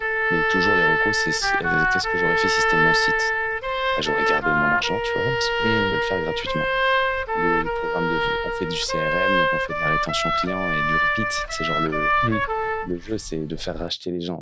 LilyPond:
\new Staff \with { instrumentName = "oboe" } { \time 4/4 \tempo 4 = 149 a'2.~ a'8 g'8 | fis'4 a'2.~ | a'4 c''4 a'4 f'4 | ais'1 |
c''2 a'4 ais'4~ | ais'2 c''2 | d''4 e''4 d''2~ | d''8 e''4 d''4 cis''8 a'4 | }